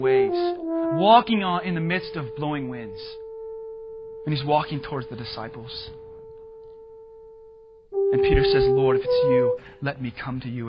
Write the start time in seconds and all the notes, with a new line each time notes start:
0.00 G4
0.27 F4
0.57 E4
1.10 A4
7.92 G4
9.04 B4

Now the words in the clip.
waves, walking on in the midst of blowing winds. And he's walking towards the disciples. And Peter says, Lord, if it's you, let me come to you.